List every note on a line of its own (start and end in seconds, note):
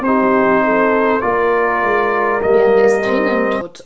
0.00 1.20 C4
0.00 1.20 D#4
0.00 0.64 G4
0.00 1.21 C5
0.64 1.24 A4
1.20 1.82 A#3
1.20 2.40 F4
1.20 3.62 A#4
1.20 2.41 D5
1.83 2.43 G#3
2.42 3.62 G3
2.42 3.02 A#3
2.42 3.62 D#5
3.04 3.62 C4